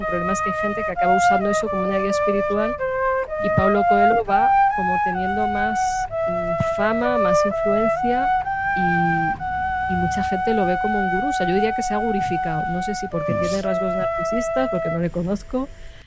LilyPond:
\new Staff \with { instrumentName = "flute" } { \time 4/4 \tempo 4 = 128 dis''2 f''4 dis''8 d''8~ | d''2 c''4 dis''4 | f''4 g''4 gis''4 fis''4~ | fis''4 e''2 d''4 |
e''4 fis''4 g''2 | fis''1~ | fis''1 | d''4 e''2. | }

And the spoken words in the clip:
El problema es que hay gente que acaba usando eso como una guía espiritual y Pablo Coelho va como teniendo más mm, fama, más influencia y, y, mucha gente lo ve como un gurú. O sea, yo diría que se ha gurificado. No sé si porque tiene rasgos narcisistas, porque no le conozco,